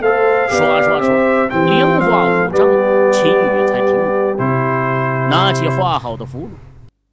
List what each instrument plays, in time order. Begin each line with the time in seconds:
0.00 tuba A3, trombone A4, horn C5, trumpet F5
0.48 tuba B3, trombone G4, horn D5
0.99 tuba C4, horn C5, trumpet E5
1.49 tuba E3, trombone C4, horn G4, trumpet G5
2.00 tuba F3, horn A4, trumpet F5
2.50 tuba G3, trombone B3, horn G4, trumpet D5
4.38 tuba C3, trombone E4, trumpet C5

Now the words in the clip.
刷刷刷，连画五张，秦羽才停笔，拿起画好的符箓。